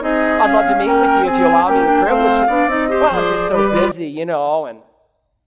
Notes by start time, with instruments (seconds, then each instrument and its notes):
0.00 bassoon C4, clarinet D#4, oboe G#4, flute D#5
0.41 clarinet C#4, bassoon C#4, flute F5
0.64 clarinet C4
0.75 clarinet C#4
0.85 bassoon A#3, oboe A#4, flute G5
1.22 bassoon C4, clarinet C4, oboe G#4, flute G#5
1.65 bassoon A#3, clarinet C#4, oboe G4, flute G5
1.85 clarinet D4
2.04 bassoon A3, clarinet C4, oboe C5, flute F5
2.47 bassoon B3, clarinet D4, oboe D5
2.66 bassoon C4, clarinet D#4, flute D#5
2.88 clarinet G4, oboe C5
3.10 bassoon F3, clarinet G#4, flute D5
3.52 bassoon G3, clarinet G4, oboe B4
3.71 clarinet F4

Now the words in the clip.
I'd love to meet with you if you allow me the privilege. To, well, I'm just so busy, you know, and